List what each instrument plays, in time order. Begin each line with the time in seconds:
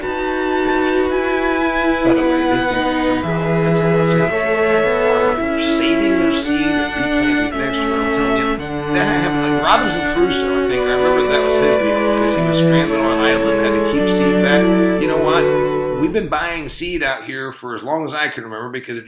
0.00 cello D#4, viola F#4, violin B4 A5
1.09 cello E4, violin G#5
1.61 viola E4
2.15 cello B3, violin F#5
2.70 viola D#4
3.22 cello E3, viola G#4, violin E5
4.29 cello A3, viola A4, violin C#5
4.83 cello B3
5.35 cello C#4, viola E4, violin A4
6.44 viola D4, cello D4, violin F#5
7.51 cello A3, viola C#4, violin E5
8.57 cello D3, viola D4, violin F#5
9.64 cello D4
10.19 cello C#4, viola F#4
10.70 cello B3, violin B4 D5
11.26 cello A3
11.79 cello G#3, viola E4
12.36 cello E3
12.85 cello A3, violin A4 C#5
13.42 cello G#3
13.94 cello F#3, viola D4, violin D5
14.48 viola E4
15.00 cello D3, viola F#4, violin B4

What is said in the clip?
They don't understand that. By the way, they think that somehow, until Monsanto came along, that farmers were saving their seed and replanting it next year. I would tell them, you know, that happened. Like Robinson Crusoe, I think I remember that was his deal because he was stranded on an island, had to keep seed back. You know what? We've been buying seed out here for as long as I can remember because if